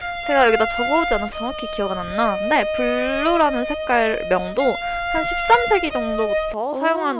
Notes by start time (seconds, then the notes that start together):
0.00 F5
1.32 D#5
4.58 F5
5.90 D#5